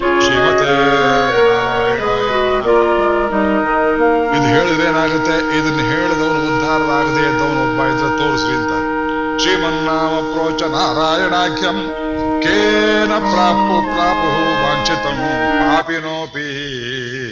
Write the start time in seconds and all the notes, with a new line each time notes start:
0.00 C#3 F4 G#4 C#5
0.32 F#4 D#5
0.65 C#4 G#4 C#5 F5
0.98 C4
1.28 A#4 F#5
1.35 A#3
1.97 G#3 G#4 B4 D#5
2.29 F#4
2.62 A#3 F4 A#4 D5
2.97 G#3
3.28 G3 D#4 D#5
3.62 D#3
3.96 A#3 F5
4.27 D4
4.62 D#3 D#4 G5
11.85 D#4
13.19 G3 A#5
13.82 G#3 C5 G#5
15.14 D#4 A#4 G5
15.46 D4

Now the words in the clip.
ಶ್ರೀಮತೆ ನಾರಾಯಣಾಯ ನಮಃ. ಇದು ಹೇಳಿದ್ರೆ ಏನಾಗುತ್ತೆ? ಇದನ್ನು ಹೇಳಿದವನು ಉದ್ಧಾರವಾಗದೇ ಇದ್ದವನು ಒಬ್ಬ ಇದ್ರೆ ತೋರಿಸ್ರಿ ಅಂತಾರೆ. ಶ್ರೀಮನ್ನಾಮ ಪ್ರೋಚ ನಾರಾಯಣಾಖ್ಯಂ. ಕೇನ ಪ್ರಾಪು ಪ್ರಾಪು ವಾಂಛಿತಂ ಪಾಪಿನೋಪಿ.